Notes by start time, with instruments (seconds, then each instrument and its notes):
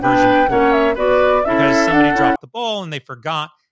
0.00 bassoon B3, clarinet D4, oboe B4, flute G5
0.48 bassoon A#3, clarinet C#4, oboe C#5, flute F#5
0.71 flute E5
0.94 bassoon B3, clarinet F#4, oboe B4, flute D5
1.44 bassoon C#4, clarinet E4, oboe A4, flute E5
1.90 bassoon D4, clarinet D4, flute F#5
2.13 bassoon C#4, clarinet E4